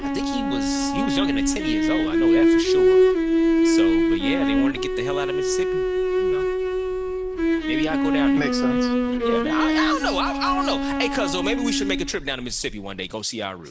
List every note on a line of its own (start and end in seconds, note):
0.00 1.58 C#4
1.58 2.11 D#4
2.11 2.64 E4
2.64 3.14 F#4
3.14 4.19 E4
4.19 4.72 C#4
4.75 7.37 F#4
7.37 7.61 E4
7.61 7.87 D#4
7.90 8.42 C#4
8.42 9.21 B3
9.21 9.44 A#3
9.44 9.97 D#4
9.99 12.09 C#4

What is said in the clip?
I think he was he was younger than ten years old. I know that for sure. So, but yeah, they wanted to get the hell out of Mississippi. You know, maybe I'll go down there. Makes sense. Yeah, man. I, I don't know. I, I don't know. Hey, cuzzo, maybe we should make a trip down to Mississippi one day. Go see our roots.